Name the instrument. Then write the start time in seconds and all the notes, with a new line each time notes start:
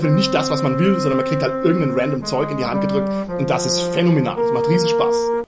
bassoon
0.00 C4
2.21 G#3
2.71 G3
3.27 F3
4.34 A#3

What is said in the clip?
Fälle nicht das, was man will, sondern man kriegt halt irgendein random Zeug in die Hand gedrückt und das ist phänomenal. Das macht riesen Spaß.